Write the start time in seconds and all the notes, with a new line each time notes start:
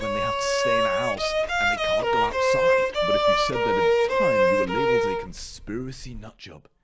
0.00 C#5
1.17 D#5
1.48 F5
1.77 D#5
2.02 A#4
2.32 C5
2.94 D5
3.53 A#4
4.08 C5
4.67 A#4